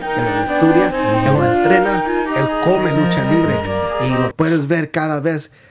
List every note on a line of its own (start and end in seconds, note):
0.00 0.46 D#4
0.00 0.24 D#4
0.00 0.46 A#4
0.00 0.91 G5
0.25 0.46 D4
0.46 0.90 B3
0.46 0.92 D4
0.46 0.90 D5
0.90 1.35 C4
0.90 1.35 D#4
0.90 1.58 C5
0.90 1.13 G#5
1.13 1.36 G5
1.35 1.82 D4
1.35 1.81 F4
1.35 1.84 F5
1.61 2.29 A#4
1.82 2.05 D#4
1.82 2.73 D#4
1.82 2.06 G5
2.05 2.25 F4
2.05 2.26 G#5
2.25 2.48 G4
2.25 3.64 D#5
2.25 4.30 A#5
2.48 2.70 G#4
2.73 2.94 D#3
2.73 3.86 A#4
2.94 3.17 F3
3.18 3.41 G3
3.41 3.64 G#3
3.64 4.08 A#3
3.64 4.09 D5
3.89 4.09 G#4
4.08 4.31 C4
4.08 4.31 G4
4.08 4.31 D#5